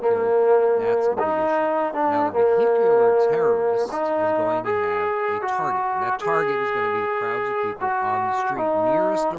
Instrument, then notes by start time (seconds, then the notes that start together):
trombone
0.00 A#3
1.18 D#4
1.93 D4
2.32 A#3
3.91 D#4
4.64 G#4
5.41 F#4
6.20 G#4
7.80 F#4
8.56 D#4